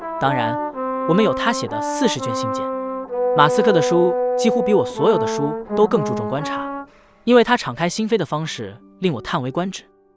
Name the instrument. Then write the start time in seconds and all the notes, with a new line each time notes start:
trombone
0.00 E4
0.26 D4
0.73 C4
1.70 D4
2.17 C4
3.08 B3
4.93 A3
5.69 G#3
5.81 F#3
5.89 G#3
6.39 C#4